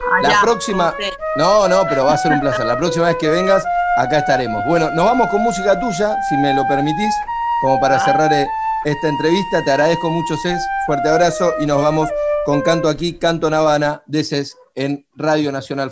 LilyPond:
\new Staff \with { instrumentName = "flute" } { \time 4/4 \tempo 4 = 149 b'4 cis''2 dis''4 | e''4 fis''4 dis''4 b'4 | dis''4 f''4 fis''4 f''4~ | f''2. g''4~ |
g''4 gis''4 ais''4 g''4~ | g''4 a''4 ais''2~ | ais''2 g''4 f''4 | dis''4 d''8 dis''16 f''16 d''4 c''4 | }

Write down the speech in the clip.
la próxima, no, no, pero va a ser un placer. La próxima vez que vengas, acá estaremos. Bueno, nos vamos con música tuya, si me lo permitís, como para ah. cerrar eh, esta entrevista. Te agradezco mucho, Cés. Fuerte abrazo y nos vamos con Canto aquí, Canto Navana de Cés en Radio Nacional